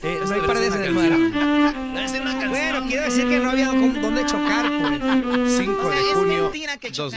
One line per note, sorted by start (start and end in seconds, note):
0.03 0.88 G4
0.88 1.32 E4
1.33 1.72 D4
1.72 3.02 C4
3.04 3.48 B3
3.48 3.92 C4
3.94 5.00 D4
5.00 5.21 C4
5.22 5.65 B3
5.65 6.52 G4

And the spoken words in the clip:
Eh, no hay paredes en el mar. Una canción. Bueno, quiero decir que no había dónde chocar, pues. 5 O sea, de es junio mentira que chocaste.